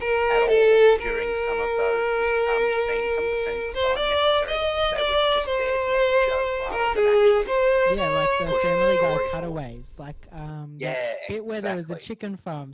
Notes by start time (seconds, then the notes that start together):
0.00 A#4
0.48 A4
0.98 A#4
3.74 C5
3.95 D5
4.47 D#5
4.97 D5
5.45 C5
6.71 A#4
6.95 G#4
7.47 C5
7.97 C#5
8.46 C5